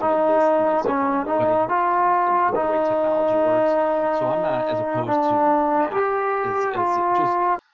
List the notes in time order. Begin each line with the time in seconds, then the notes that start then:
0.00 D#4
0.86 C#4
1.26 D#4
1.68 F4
2.55 D#4
5.06 D4
5.91 G4
6.75 F4